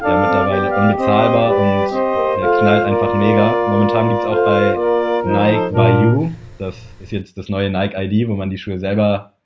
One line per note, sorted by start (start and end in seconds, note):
0.00 0.25 D4
0.00 0.46 A4
0.00 0.97 D5
0.00 0.48 F5
0.25 0.49 C4
0.46 0.97 B3
0.46 2.36 G4
0.46 0.70 G5
0.70 0.94 F5
0.96 1.43 C4
0.96 1.45 C5
0.96 1.40 D#5
1.40 1.91 G3
1.40 1.92 B4
1.40 1.88 D5
1.90 2.15 C4
1.90 2.87 C5
1.90 2.38 D#5
2.15 2.39 A#3
2.37 2.85 A3
2.37 5.23 F4
2.37 2.88 F5
2.85 4.28 A#3
2.85 4.30 A#4
2.85 4.30 D5
4.30 4.75 A3
4.30 4.77 C5
4.30 4.75 F5
4.75 5.22 A#3
4.75 5.48 A#4
4.75 5.23 D5
5.24 5.71 F3
5.24 5.70 D#4
5.24 5.72 C5
5.48 5.70 A4
5.70 6.21 A#2
5.70 6.18 D4
5.70 6.18 F4
5.70 6.19 A#4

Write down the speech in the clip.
ja mittlerweile unbezahlbar und der knallt einfach mega. Momentan gibt's auch bei Nike by You, das ist jetzt das neue Nike ID, wo man die Schuhe selber